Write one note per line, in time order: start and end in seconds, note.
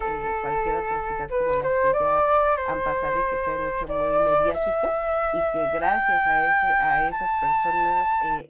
0.00 1.28 A4
1.30 1.62 B4
1.63 1.93 C5
1.93 2.56 D5
2.56 3.85 C5
3.88 4.52 D5
4.53 5.81 E5
5.81 7.10 G5
7.10 8.39 A5